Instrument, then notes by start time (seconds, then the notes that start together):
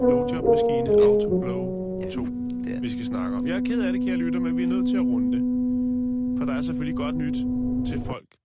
tuba
0.00 B3
0.45 A#3
0.86 G#3
1.29 F#3
2.13 B3